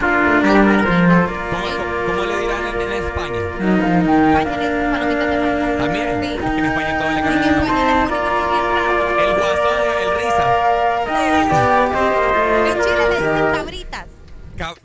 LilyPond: <<
  \new Staff \with { instrumentName = "flute" } { \time 4/4 \tempo 4 = 141 ais'2 c''4 d''4~ | d''1~ | d''8 dis''8 f''8 g''4 f''4.~ | f''2. g''4~ |
g''2 a''4 ais''4~ | ais''4 d''2. | f''2 g''2 | dis''2 d''4 dis''4 | }
  \new Staff \with { instrumentName = "trumpet" } { \time 4/4 f'4 g'8 ais'4 a'8 ais'4~ | ais'1~ | ais'1~ | ais'1~ |
ais'2 c''4 d''4~ | d''1~ | d''2 dis''4 d''4 | c''2 ais'2 | }
  \new Staff \with { instrumentName = "cello" } { \time 4/4 d'2 f'2~ | f'1~ | f'8 dis'2 d'4.~ | d'2. dis'4~ |
dis'2. f'4~ | f'2 ais'2~ | ais'2. g'4~ | g'4 f'2 g'4 | }
  \new Staff \with { instrumentName = "cello" } { \time 4/4 ais8 a8 g4 f4 ais4~ | ais1~ | ais8 fis8 f8 dis4 ais4.~ | ais2. dis'4~ |
dis'4 d'4 c'4 ais4~ | ais1~ | ais2 dis'4 b4 | c'8 ais8 a4 ais4 dis4 | }
>>